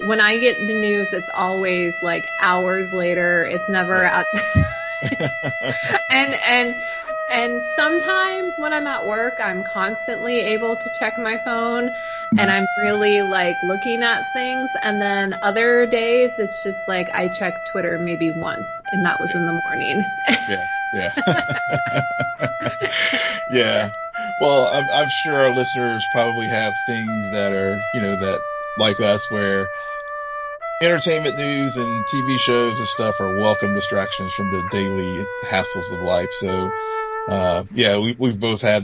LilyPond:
\new Staff \with { instrumentName = "trumpet" } { \time 4/4 \tempo 4 = 51 dis''4 e''2 dis''4 | e''2 dis''4 e''4~ | e''2~ e''8 f''8 g''4~ | g''4 e''2. |
g''2 f''4 e''4~ | e''8 f''8 g''2 e''4 | d''2 e''4 cis''4 | d''4 cis''8 b'4. a'4 | }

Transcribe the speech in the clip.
when I get the news, it's always like hours later. It's never yeah. at, and, and, and sometimes when I'm at work, I'm constantly able to check my phone mm-hmm. and I'm really like looking at things. And then other days it's just like I check Twitter maybe once and that was yeah. in the morning. yeah. Yeah. yeah. Well, I'm, I'm sure our listeners probably have things that are, you know, that like us where entertainment news and TV shows and stuff are welcome distractions from the daily hassles of life. So, uh, yeah, we, we've both had